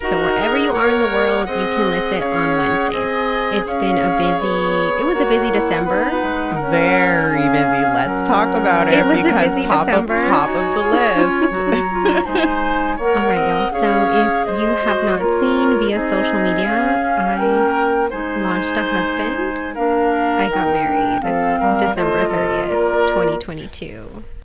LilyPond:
<<
  \new Staff \with { instrumentName = "flute" } { \time 4/4 \tempo 4 = 82 fis''2. f''8 fis''8 | gis''4 f''4 cis''4 fis''4~ | fis''2 f''4 fis''4~ | fis''4.~ fis''16 gis''2 ais''16~ |
ais''8. gis''4 fis''4 f''4 dis''16~ | dis''8. cis''4 dis''4 f''4 g''16~ | g''8. gis''2~ gis''16 f''4 | g''4 f''4 dis''4 d''4 | }
  \new Staff \with { instrumentName = "oboe" } { \time 4/4 ais'4 cis''4 dis''4 cis''4 | dis''4 cis''2. | b'4 ais'4 gis'4 ais'4~ | ais'4.~ ais'16 cis''2~ cis''16~ |
cis''8. c''4 cis''8 dis''8 cis''4 c''16~ | c''8. ais'4 gis'2 ais'16~ | ais'8. c''2~ c''16 ais'4~ | ais'4 a'8 ais'8 c''8 a'8 ais'4 | }
  \new Staff \with { instrumentName = "clarinet" } { \time 4/4 fis'8 gis'8 ais'4 gis'2~ | gis'2. fis'8 e'8 | dis'4 cis'2.~ | cis'4.~ cis'16 f'8 fis'8 gis'8 f'8 fis'16~ |
fis'16 f'8 dis'4 ais'4 gis'4~ gis'16~ | gis'16 fis'8 f'4 dis'4 cis'4~ cis'16~ | cis'8. dis'2~ dis'16 d'4 | dis'8 d'8 c'4 f'2 | }
  \new Staff \with { instrumentName = "bassoon" } { \time 4/4 dis'4 ais4 c'4 cis'4 | c'4 cis'4 b4 ais4 | b8 gis8 cis'4 cis4 fis4~ | fis4.~ fis16 cis'8 dis'8 f'8 cis'8 fis16~ |
fis8. gis4 ais8 c'8 cis'4 gis16~ | gis8. ais4 c'4 cis'4 ais16~ | ais8. gis2~ gis16 ais4 | dis4 f8 g8 a8 f8 ais4 | }
>>